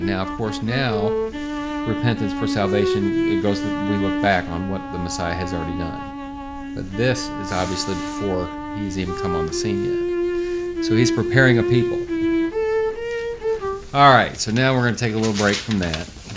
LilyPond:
\new Staff \with { instrumentName = "viola" } { \time 4/4 \tempo 4 = 139 e'8 d'8 cis'8 b8 a4 d'4~ | d'4 cis'4 fis'4 e'4 | d'2 cis'2~ | cis'1 |
d'1~ | d'4 g'4 f'2~ | f'4 e'4 f'2 | e'4 a'4 ais'4 a'8 g'8 | }